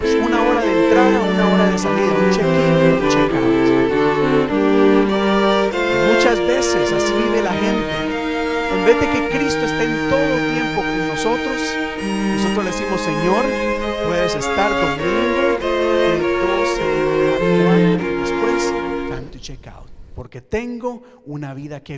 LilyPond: <<
  \new Staff \with { instrumentName = "violin" } { \time 4/4 \tempo 4 = 100 a'8 b'8 c''4 d''4 b'4 | c''4 b'8 a'2 g'8~ | g'8 d''4 f''4 d''4.~ | d''8 dis''4 f''2 g''8~ |
g''1 | ais''4 gis''2 dis''4 | f''4 cis''4 dis''4 cis''4 | c''2 ais'2 | }
  \new Staff \with { instrumentName = "violin" } { \time 4/4 e'4 a'2 g'4~ | g'2~ g'8 fis'4 d'8~ | d'8 ais'4 c''4 ais'4.~ | ais'1~ |
ais'1~ | ais'4 c''2. | cis''4 f'4 c''4 ais'4~ | ais'4 a'4 f'2 | }
  \new Staff \with { instrumentName = "viola" } { \time 4/4 c'8 d'8 e'4 d'2 | c'4 d'8 e'4 d'8 c'8 ais8~ | ais8 g'4 f'2~ f'8~ | f'8 dis'2 d'4 dis'8~ |
dis'1~ | dis'2. gis'4~ | gis'4 ais'4 f'2 | fis'4 f'8 dis'8 cis'2 | }
  \new Staff \with { instrumentName = "cello" } { \time 4/4 a4. g8 fis4 g8 fis8 | e4 d8 c4 d4 g8~ | g4. a4 ais4 gis8~ | gis8 g8 dis8 ais2 dis8~ |
dis2. dis'4 | g4 gis2. | cis'4 c'8 ais8 a4 ais4 | dis4 f4 ais2 | }
>>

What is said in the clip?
una hora de entrada, una hora de salida, un check-in, un check-out. Y muchas veces así vive la gente. En vez de que Cristo esté en todo tiempo en nosotros, nosotros le decimos, Señor, puedes estar domingo de 12 a 4 y después, time to check out, porque tengo una vida que